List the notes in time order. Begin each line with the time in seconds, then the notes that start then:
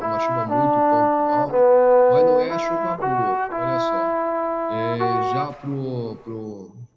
0.00 E4
0.48 D4
1.49 B3
2.48 E4
3.01 F#4
3.50 E4
4.99 F#4